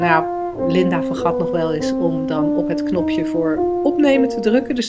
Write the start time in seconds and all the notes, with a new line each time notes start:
0.00 F4
0.58 C4
1.19 B3
1.79 C4
2.35 D4
2.96 D#4
3.56 F4
4.13 A#3